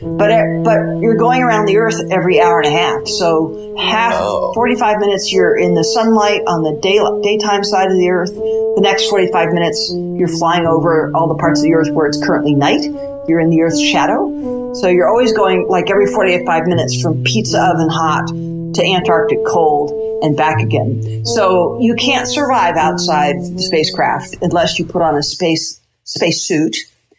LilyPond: \new Staff \with { instrumentName = "tuba" } { \time 4/4 \tempo 4 = 79 e2. a4 | gis4 fis4 gis4 a4~ | a4 gis2 a4~ | a4 f8 e8 d4 d'4~ |
d'4 cis'4 d'4 b4 | a4 b4 b,4 e4~ | e4 a2 a,4 | ais4 b4 f4 fis4 | }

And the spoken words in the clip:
But but you're going around the Earth every hour and a half. So half oh. 45 minutes you're in the sunlight on the day, daytime side of the Earth. The next 45 minutes you're flying over all the parts of the Earth where it's currently night. You're in the Earth's shadow. So you're always going like every 45 minutes from pizza oven hot to Antarctic cold and back again. So you can't survive outside the spacecraft unless you put on a space space suit